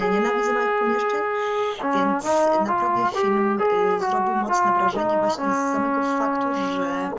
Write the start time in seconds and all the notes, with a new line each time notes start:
0.00 G#4
1.82 C#4
2.23 D#4
2.67 F4
3.14 G4
3.58 G#4
4.01 F#4
4.48 F4
4.95 D#4
5.37 C#4